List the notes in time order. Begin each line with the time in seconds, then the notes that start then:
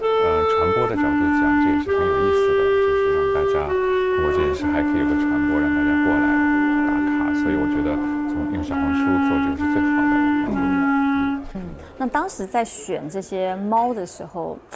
0.00 A4
0.93 D4
1.85 G4
3.65 F#4
4.58 D4
8.67 C#4
9.57 D4
10.50 C#4